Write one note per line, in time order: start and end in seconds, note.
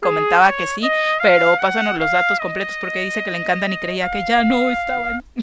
0.02 0.40 G#4
0.40 0.80 C#5
0.82 1.19 D#5
1.19 1.58 F5
1.58 1.98 F#5
1.99 2.39 F5
2.39 3.99 D#5
4.01 5.20 F5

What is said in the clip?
comentaba que sí, pero pásanos los datos completos porque dice que le encantan y creía que ya no estaban.